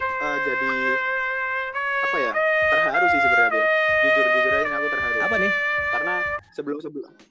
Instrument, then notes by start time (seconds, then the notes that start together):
trumpet
0.00 C5
1.73 C#5
2.33 D#5
2.93 F5
3.50 D#5
4.64 D5